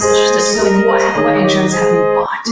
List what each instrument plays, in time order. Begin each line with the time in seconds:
0.00 tuba G#3, trombone G#4, horn C5, trumpet D#5
0.53 tuba G3, trombone A#4, horn A#4
0.84 horn C5
1.12 tuba D#3, trombone G#4, horn C#5
1.42 trombone G4
1.71 tuba G#3, trombone G#4, horn C5